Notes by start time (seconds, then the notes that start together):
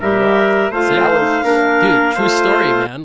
0.00 G3 G4 A#4 E5
0.70 A3 F4 C5 F5
1.10 D#4
1.42 A#3 D4 A#4
2.14 A3 F4 C5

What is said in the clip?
Mhm. Wow. I mean, it. that was yeah. Dude, true story, man.